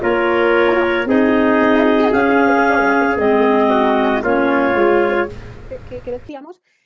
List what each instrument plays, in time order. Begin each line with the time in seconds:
0.00 tuba A#3, clarinet F4 C#5, trumpet A#4
1.05 tuba C4, clarinet D#4 D#5, trumpet G#4
2.12 clarinet C#4 F5, tuba C#4
3.17 tuba G#3, clarinet C4 D#5
3.69 trumpet F#4
4.22 tuba A#3, clarinet C#4 C#5, trumpet F4
4.74 tuba G#3, clarinet F4